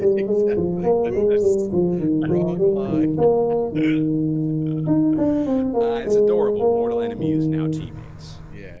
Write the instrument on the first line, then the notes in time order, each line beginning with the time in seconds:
tuba
0.00 G3
0.26 G#3
0.56 F3
0.83 A#3
1.14 G#3
1.41 G3
1.72 F3
1.98 D#3
2.29 F3
2.58 G3
2.87 D#3
3.17 A#3
3.72 D#3
4.86 D#4
5.17 D4
5.46 C4
5.73 A#3
6.05 G#3
6.59 A#3
7.18 D#3